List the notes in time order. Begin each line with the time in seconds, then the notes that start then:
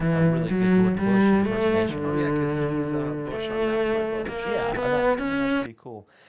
0.00 E3
0.50 F#3
0.97 G3
1.45 A3
1.89 D3
3.31 A3
4.28 A#3
4.75 B3
5.18 C#4